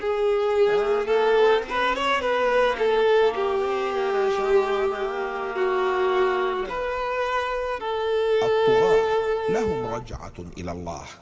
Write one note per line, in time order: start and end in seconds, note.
0.00 1.06 G#4
1.06 1.62 A4
1.69 1.95 B4
1.95 2.21 C#5
2.21 2.76 B4
2.78 3.33 A4
3.35 5.55 G4
5.55 6.66 F#4
6.69 7.79 B4
7.79 10.02 A4